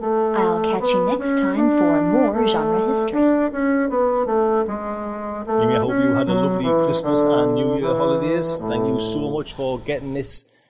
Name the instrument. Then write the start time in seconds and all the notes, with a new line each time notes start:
bassoon
0.00 A3
0.79 B3
1.18 C#4
1.55 D4
2.33 A3
3.12 D4
3.51 C#4
3.89 B3
4.25 A3
4.67 G#3
5.46 A3
5.87 C#4
6.26 F#3
6.62 E3
7.02 D3
7.80 E3
8.58 A2